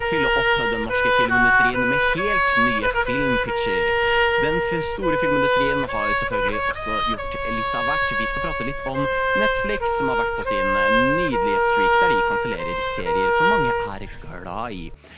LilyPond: \new Staff \with { instrumentName = "oboe" } { \time 4/4 \tempo 4 = 138 ais'2 b'4 fis'4 | b'4 cis''4. b'16 ais'16 b'4 | ais'2.~ ais'8 b'8~ | b'4. cis''4 b'8 cis''8 dis''8~ |
dis''8 cis''2.~ cis''8~ | cis''8 c''2 ais'4. | c''2 ais'2~ | ais'4 c''4 ais'2 | }